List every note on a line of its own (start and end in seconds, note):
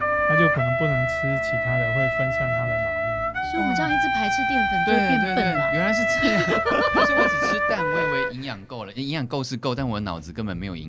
0.00 0.56 D5
0.58 3.34 E5
3.34 3.89 F#5
3.89 5.26 G5
5.26 5.54 F#5
5.54 6.65 E5
6.65 7.76 D5
7.77 8.32 B4